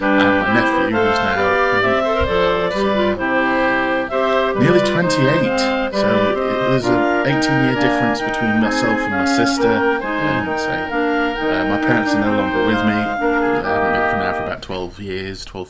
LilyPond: <<
  \new Staff \with { instrumentName = "clarinet" } { \time 4/4 \tempo 4 = 132 b'4 c''4 f''2 | e''4 d''2 c''4~ | c''4 e''4 d''4 c''4~ | c''4 d''4 dis''4 f''4 |
g''4 gis''4 g''4 gis''4 | f''4 g''4 gis''4 g''4 | f''4 g''2. | f''2 dis''2 | }
  \new Staff \with { instrumentName = "oboe" } { \time 4/4 g'2 c''4 d''4~ | d''8 c''4. b'4 g'4~ | g'4 c''4 b'4 c''4 | f''4 b'4 c''4 ais'4~ |
ais'2. gis'4~ | gis'4 ais'4 c''4 ais'4~ | ais'2. c''4~ | c''4 ais'8 gis'8 g'2 | }
  \new Staff \with { instrumentName = "clarinet" } { \time 4/4 d'4 e'4 a'4 g'4~ | g'8 a'16 ais'16 a'4 g'8 f'8 e'4~ | e'4 g'4. f'8 dis'4 | c'4 g'2 f'4 |
dis'4 ais4 dis'2 | cis'2 dis'2 | d'4 dis'2.~ | dis'4 d'4 ais2 | }
  \new Staff \with { instrumentName = "bassoon" } { \time 4/4 g4 c'8 b8 a4 b4 | c'4 f4 g4 c4~ | c4 c'4 g4 gis4~ | gis4 g4 c'4 d'4 |
dis'4 d'4 dis'4 c'4 | cis'4 ais4 gis4 dis4 | ais4 dis4 dis'8 d'8 c'8 ais8 | gis4 ais4 dis2 | }
>>